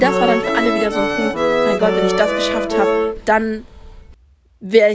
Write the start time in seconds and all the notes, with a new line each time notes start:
0.00 F#3 F#4 A4 C#5
0.41 C#3 E4 E5
0.89 D3 D4 F#5
1.12 C#4
1.32 E3 B3 G#4 E5
1.79 F#3 F#4 A4 D5
2.22 G#3 E4 B4
2.68 A3 A4 C#5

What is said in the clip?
das war dann für alle wieder so ein Punkt, oh mein Gott, wenn ich das geschafft habe, dann werde